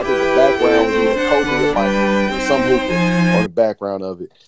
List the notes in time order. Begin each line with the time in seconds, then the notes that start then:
0.00 E4 G4 B4 G5
0.57 C4 E4 A4
0.87 A3 C5
1.15 D4 F#5
1.43 D3 B4
1.61 A4
1.75 G3 B4 G5
2.29 C4 D#4 C5
2.89 F3 G#5